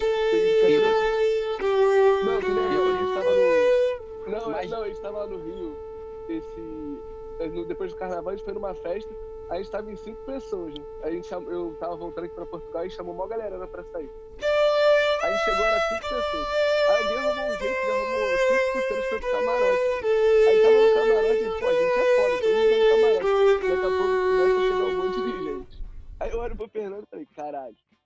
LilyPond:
\new Staff \with { instrumentName = "violin" } { \time 4/4 \tempo 4 = 75 a'2 g'4 fis'4 | b'4 a'2.~ | a'1~ | a'1~ |
a'2 d''4 e''4 | d''2 c''2 | b'4 a'2 b'4 | a'4 g'8 fis'2~ fis'8 | }